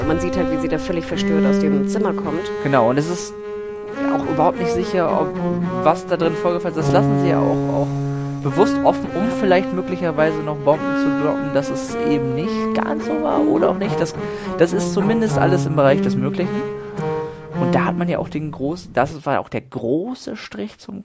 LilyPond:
\new Staff \with { instrumentName = "double bass" } { \time 4/4 \tempo 4 = 106 c'2 g2 | gis2. cis'8 c'8 | ais8 gis8 fis8 f8 fis4 gis4 | cis2. cis'4 |
c'2 gis4 cis'4~ | cis'8 c'8 ais4 a4 ais8 gis8 | fis8 dis8 gis8 fis8 f8 dis8 cis4 | g4 gis4 dis4 f4 | }